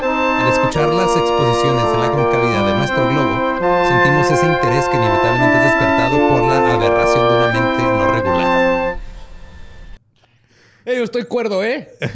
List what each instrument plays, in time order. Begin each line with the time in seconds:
0.00 bassoon C4, saxophone D#4, flute C5, oboe A5
0.72 bassoon A#3, saxophone F4, flute D5, oboe A#5
1.81 bassoon A3
2.13 bassoon A#3, oboe G5
2.52 bassoon G3
2.87 bassoon C4, saxophone E4, flute C5
3.58 bassoon F3, saxophone F4, oboe A5
4.30 bassoon F4, oboe G5
4.66 oboe A5
5.02 bassoon E4
5.36 bassoon D4, saxophone E4, flute E5
5.74 bassoon C#4
6.09 bassoon D4, saxophone F4, flute A4
6.45 bassoon C4
6.78 bassoon A#3, flute D5, oboe G5
7.49 bassoon C4, saxophone E4, flute C5
8.22 bassoon F3, saxophone C4, oboe A5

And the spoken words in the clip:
Al escuchar las exposiciones de la concavidad de nuestro globo, sentimos ese interés que inevitablemente es despertado por la aberración de una mente no regulada. Hey, yo estoy cuerdo, ¿eh?